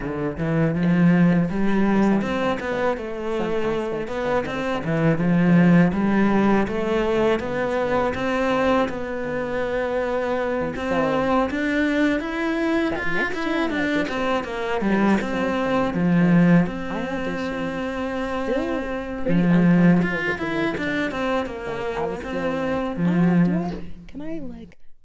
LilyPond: \new Staff \with { instrumentName = "cello" } { \time 4/4 \tempo 4 = 81 d8 e8 f4 g4 c'8 b8 | a4. b8 c'8 e8 f4 | g4 a4 b4 c'4 | b2~ b8 c'4 d'8~ |
d'8 e'4 f'8 e'8 d'8 c'8 ais8 | g8 c'4 f4 c'4.~ | c'2 f4 f'8 e'8 | d'8 c'8 ais4 c'4 f4 | }